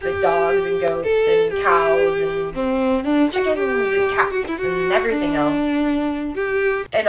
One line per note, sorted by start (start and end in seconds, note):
0.01 1.02 G4
1.03 1.50 A4
1.50 2.52 G4
2.54 3.04 C4
3.04 3.29 D4
3.32 3.55 F#4
3.55 4.31 G4
4.31 4.44 F#4
4.47 4.58 E4
4.58 5.08 F#4
5.10 6.35 D4
6.35 6.86 G4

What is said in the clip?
but dogs and goats and cows and chickens and cats and everything else and